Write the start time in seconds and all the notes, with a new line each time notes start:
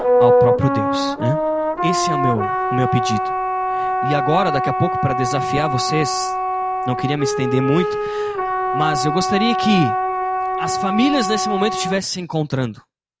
0.00 B3
0.58 C#4
1.18 D#4
1.76 F4
2.38 F#4
7.18 G#4
8.37 F#4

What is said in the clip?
ao próprio Deus. Né? Esse é o meu, o meu pedido. E agora, daqui a pouco, para desafiar vocês, não queria me estender muito, mas eu gostaria que as famílias nesse momento estivessem se encontrando.